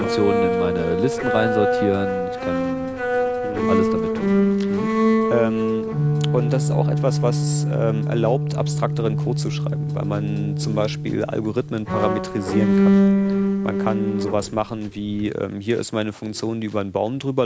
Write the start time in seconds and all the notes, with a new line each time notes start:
0.00 A#3
1.22 B3
2.38 C4
2.96 B3
3.58 A3
4.18 G3
4.76 A3
5.92 D3
11.87 F#3
12.50 G3